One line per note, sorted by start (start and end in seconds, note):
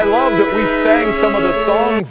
0.00 0.50 E4
0.00 2.00 G#4
0.00 1.00 B4
0.00 2.00 E5
0.51 1.02 D#4
1.00 1.53 C#4
1.00 2.00 C#5
1.53 2.00 A3